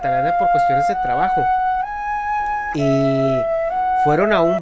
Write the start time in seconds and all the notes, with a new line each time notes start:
0.00 F5
0.92 F#5
1.82 G#5
2.78 E5
3.70 F#5
4.17 E5